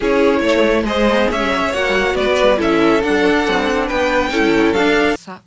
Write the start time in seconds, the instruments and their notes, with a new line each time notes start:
0.00 cello C#4, viola E4, violin G#4 C#5
0.39 cello A3, violin C#5
0.83 cello G#3, viola G#4, violin C5 D#5
1.30 cello C#4, violin C#5 E5
1.73 cello A#3, viola F#4, violin F#5
2.14 cello B3, violin B4 D5
2.56 cello C#4, viola E4, violin A4 E5
3.03 cello D4, viola D4, violin F#5
3.46 cello C4
3.86 cello B3, violin B4 G5
4.30 cello C#4, viola E4, violin A4
4.72 viola D4, cello D4, violin F5